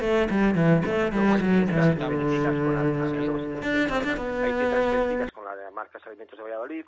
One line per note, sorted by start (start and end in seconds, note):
0.00 0.28 A3
0.30 0.54 G3
0.54 0.82 E3
0.85 1.12 A3
1.12 1.39 G3
1.40 1.68 F#3
1.71 1.96 E3
1.96 3.62 D3
3.62 3.89 D4
3.89 4.03 C4
4.04 4.16 D4
4.16 5.28 B3